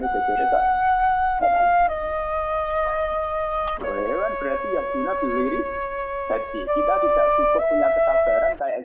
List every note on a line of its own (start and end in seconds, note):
0.00 1.40 F#5
1.40 1.88 F5
1.88 3.78 D#5
3.82 6.66 C#5
6.66 7.58 D5
7.58 8.54 E5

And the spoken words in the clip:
ini gegere gak. Hewan berarti ya dunia biwiri. Jadi kita tidak cukup punya kesabaran kayak